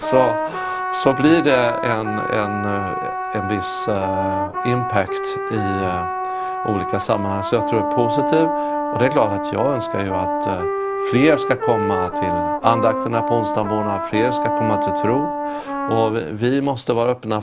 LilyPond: \new Staff \with { instrumentName = "trombone" } { \time 4/4 \tempo 4 = 119 dis'4 fis'2 e'4 | fis'1 | d'4 fis'4 g'4 fis'4~ | fis'2 e'4 d'4~ |
d'2. e'4 | d'4 g'2 a'4 | d'4 c'4 d'4 e'4 | d'2. cis'4 | }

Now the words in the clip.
så, så blir det en, en, eh, en viss eh, impact i olika sammanhang. Så jag tror det är positiv. Och det är klart att jag önskar ju att fler ska komma till andakterna på onsdagsmorgnar, fler ska komma till tro. Och vi, vi måste vara öppna